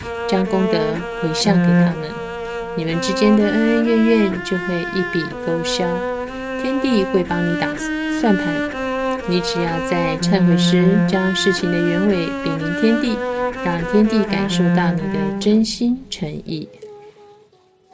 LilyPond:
\new Staff \with { instrumentName = "cello" } { \time 4/4 \tempo 4 = 124 ais4 a4 ais4 f4 | ais2 c'4 d'4 | e'4 f'2 b4~ | b4 c'2 d'4 |
dis'4 d'4 c'4 ais4 | c'4 f2 f'4 | d'4 cis'4 d'4 b4 | c'8 b8 a8 g8 f4 g4 | }